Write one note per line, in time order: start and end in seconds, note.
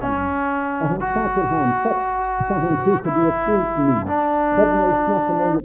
0.00 1.00 C#4
1.00 3.03 F#4
3.04 4.06 E4
4.06 5.59 D4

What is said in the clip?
ham, og han sa til ham Først sa han til du er stort nå. Før jeg snakker noe